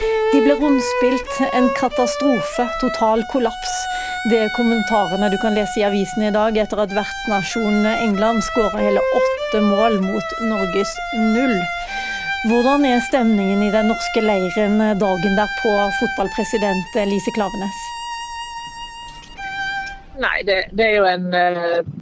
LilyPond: \new Staff \with { instrumentName = "violin" } { \time 4/4 \tempo 4 = 96 a'4 b'4 cis''4 d''4 | e''4 fis''2.~ | fis''2. g''4 | f''4 e''4 c''4 d''4 |
e''4. f''4. g''4 | gis''8 g''8 f''2. | g''2 a''4 ais''4~ | ais''2. g''4 | }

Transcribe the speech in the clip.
De ble rundspilt, en katastrofe, total kollaps. Det er kommentarene du kan lese i avisen i dag etter at vertsnasjonen England skåra hele åtte mål mot Norges null. Hvordan er stemningen i den norske leiren dagen derpå, fotballpresident Lise Klavenes? Nei, det, det, er jo en uh,